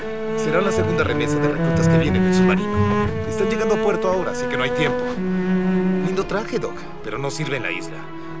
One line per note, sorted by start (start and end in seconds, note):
0.00 1.03 A3
1.03 1.55 D3
1.56 2.06 E3
2.06 2.57 F#3
2.57 3.08 G#3
3.08 4.11 A3
4.15 5.15 B3
5.15 6.19 F#3